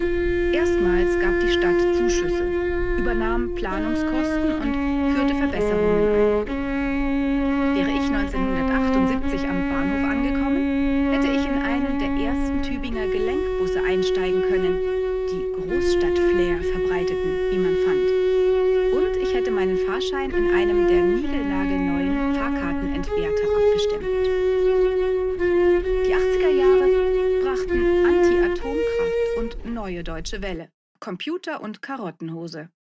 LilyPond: \new Staff \with { instrumentName = "viola" } { \time 4/4 \tempo 4 = 65 f'1 | dis'4 cis'4 gis4 cis'4~ | cis'4 c'4 cis'2~ | cis'2 fis'2~ |
fis'4 f'4 fis'2~ | fis'2 f'4 cis'4~ | cis'4 gis'4 fis'4. f'8 | fis'2 f'4 ais'4 | }